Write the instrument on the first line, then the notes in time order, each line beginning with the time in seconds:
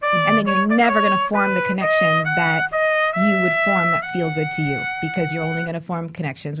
trumpet
0.01 D5
0.45 C#5
0.69 D5
0.82 C#5 E5
1.33 B4
1.81 D#5
2.24 F#5
2.71 D#5
3.12 E5
4.02 F#5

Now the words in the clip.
And then you're never going to form the connections that you would form that feel good to you because you're only going to form connections